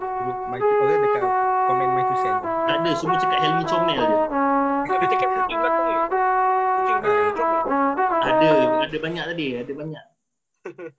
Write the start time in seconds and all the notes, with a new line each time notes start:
0.00 F#4
0.60 G#4
1.21 F#4
2.42 E4
3.06 F#4
3.65 E4
3.99 D#4
4.29 C#4
4.88 F#4
5.50 E4
6.11 F#4
7.03 G#4
7.34 E4
7.68 C#4
7.97 F#4
8.10 E4
8.27 D#4